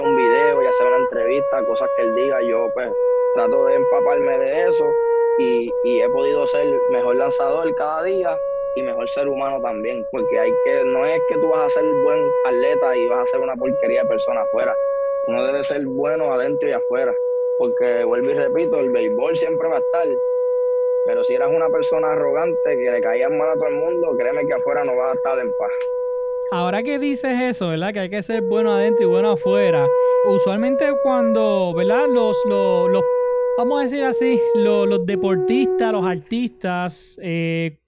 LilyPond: \new Staff \with { instrumentName = "horn" } { \time 4/4 \tempo 4 = 53 ais'8 b'8 cis''4. b'4. | ais'4 b'2 cis''4~ | cis''4 b'2. | cis''2 b'2~ |
b'1~ | b'1~ | b'4 ais'4 b'4 cis''4 | b'2 ais'4 fis'4 | }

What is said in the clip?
un video, ya sea una entrevista, cosas que él diga, yo pues trato de empaparme de eso y, y he podido ser mejor lanzador cada día y mejor ser humano también, porque hay que, no es que tú vas a ser buen atleta y vas a ser una porquería de persona afuera, uno debe ser bueno adentro y afuera, porque vuelvo y repito, el béisbol siempre va a estar, pero si eras una persona arrogante que le caías mal a todo el mundo, créeme que afuera no vas a estar en paz. Ahora que dices eso, ¿verdad? Que hay que ser bueno adentro y bueno afuera. Usualmente cuando, ¿verdad? Los, los, los vamos a decir así, los, los deportistas, los artistas, eh,